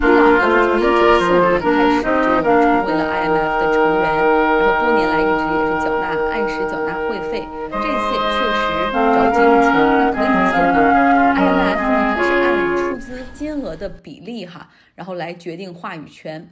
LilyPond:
<<
  \new Staff \with { instrumentName = "flute" } { \time 4/4 \tempo 4 = 148 ais'4 c''4 d''4 c''4 | ais'4 dis''4 f''4 g''4~ | g''1~ | g''1~ |
g''2. dis''4~ | dis''2 f''2 | fis''4 dis''4 f''2 | dis''2 cis''2 | }
  \new Staff \with { instrumentName = "oboe" } { \time 4/4 f'2 ais'4. a'8 | ais'4 g'4 ais'2~ | ais'1~ | ais'1~ |
ais'2. c''4~ | c''2. ais'4~ | ais'4 gis'4. fis'8 gis'8 f'8 | ais'4 gis'2. | }
  \new Staff \with { instrumentName = "clarinet" } { \time 4/4 d'4 f'2. | d'4 dis'4 d'4 dis'4~ | dis'1~ | dis'1~ |
dis'1~ | dis'2 c'4 cis'4~ | cis'4 c'4 cis'2~ | cis'4 c'4 f'2 | }
  \new Staff \with { instrumentName = "bassoon" } { \time 4/4 ais4 a4 ais4 f4 | ais4 c'4 ais4 dis'4 | dis1~ | dis1~ |
dis2. gis4~ | gis2 a4 ais4 | dis4 gis8 fis8 f8 dis8 cis4 | fis4 gis4 cis2 | }
>>